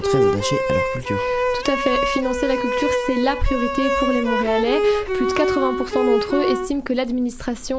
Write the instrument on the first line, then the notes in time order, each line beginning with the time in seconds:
violin
0.00 G4
0.39 C5
1.04 B4
1.62 C#5
2.22 B4
3.44 C#5
4.24 B4
4.46 A4
4.65 G#4
5.07 F#4
5.91 G#4
6.29 F#4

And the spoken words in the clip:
très attachés à leur culture. Tout à fait. Financer la culture, c'est la priorité pour les Montréalais. Plus de 80% d'entre eux estiment que l'administration